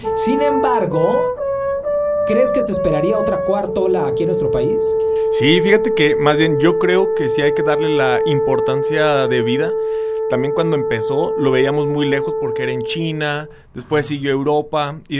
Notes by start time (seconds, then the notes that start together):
0.02 A4
0.90 B4
1.37 C#5
1.83 D5
2.71 C#5
3.64 A4